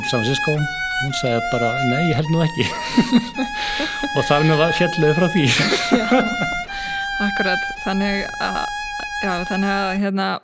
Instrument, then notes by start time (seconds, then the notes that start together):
violin
0.00 G#5
0.57 F#5
1.09 F5
2.23 A#5
3.34 G#5
5.55 F5
6.67 G5
7.76 G#5